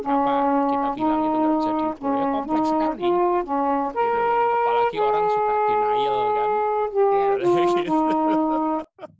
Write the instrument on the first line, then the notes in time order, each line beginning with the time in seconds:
saxophone
0.00 C#4
0.96 D#4
1.98 C#4
2.45 D#4
2.96 F4
3.43 C#4
3.93 A#4
4.92 G#4
6.90 G4
7.38 F4
7.83 D#4